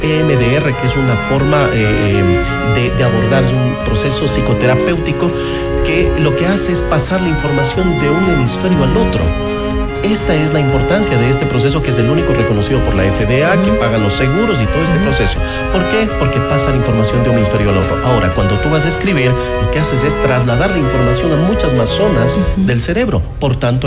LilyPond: <<
  \new Staff \with { instrumentName = "violin" } { \time 4/4 \tempo 4 = 85 dis''4 f''4 fis''4 f''4 | dis''2. cis''4~ | cis''2 fis''4 f''4 | dis''2 f''2~ |
f''8. dis''8 cis''8 dis''2 f''16~ | f''8. g''4 gis''8 fis''8 e''4 dis''16~ | dis''4 e''4 fis''4 dis''4 | e''4 fis''8 e''8 dis''4 cis''4 | }
  \new Staff \with { instrumentName = "violin" } { \time 4/4 b'2 cis''8 dis''8 cis''4~ | cis''2 c''4 gis'4~ | gis'2 ais'4 f'4 | ais'4 gis'2.~ |
gis'2~ gis'8. c''4 cis''16~ | cis''4.~ cis''16 dis''4 cis''4 c''16~ | c''4 cis''2 b'4~ | b'4 cis''4. b'4. | }
  \new Staff \with { instrumentName = "viola" } { \time 4/4 fis'4 gis'4 fis'8 dis'8 f'8 gis'8 | ais'4 gis'4. fis'8 f'4~ | f'2 cis'2~ | cis'4 c'4 cis'2~ |
cis'8. f'4 dis'4 gis'4~ gis'16~ | gis'8. ais'4 gis'2~ gis'16~ | gis'2 fis'2 | gis'4 fis'4. gis'16 a'16 gis'4 | }
  \new Staff \with { instrumentName = "cello" } { \time 4/4 b4 ais8 gis8 ais8 c'8 cis'4 | fis4 gis4 gis,4 cis4~ | cis4 cis'8 b8 ais4 gis4 | fis4 gis4 cis2~ |
cis8. cis'4 c'4 gis4 cis'16~ | cis'8. c'8 ais8 c'4 cis'4~ cis'16 | gis4 cis'4 ais4 b4 | gis4 ais4 b4 e4 | }
>>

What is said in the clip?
EMDR, que es una forma eh, eh, de, de abordar, es un proceso psicoterapéutico que lo que hace es pasar la información de un hemisferio al otro. Esta es la importancia de este proceso que es el único reconocido por la FDA, que pagan los seguros y todo este proceso. ¿Por qué? Porque pasa la información de un hemisferio al otro. Ahora, cuando tú vas a escribir, lo que haces es trasladar la información a muchas más zonas del cerebro. Por tanto,